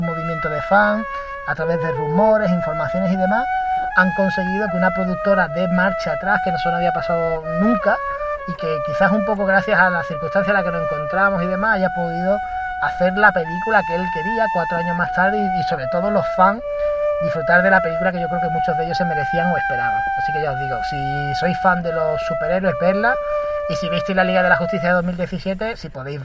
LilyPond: \new Staff \with { instrumentName = "flute" } { \time 4/4 \tempo 4 = 77 e''4 cis''4 b'8 a'8 e''4 | fis''4 gis''4 e''8 dis''8 e''4 | fis''4 e''8 dis''8 cis''8 d''16 cis''16 d''4 | cis''4 d''2 fis''4~ |
fis''4~ fis''16 a''2 fis''8.~ | fis''16 e''4 d''4 e''4 fis''8.~ | fis''16 g''2 fis''4.~ fis''16 | e''4 d''2 e''4 | }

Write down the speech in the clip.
un movimiento de fans, a través de rumores, informaciones y demás, han conseguido que una productora de marcha atrás, que no eso no había pasado nunca, y que quizás un poco gracias a la circunstancia en la que nos encontramos y demás haya podido hacer la película que él quería cuatro años más tarde y, sobre todo los fans disfrutar de la película que yo creo que muchos de ellos se merecían o esperaban. Así que ya os digo, si sois fan de los superhéroes, verla. Y si visteis la Liga de la Justicia de 2017, si podéis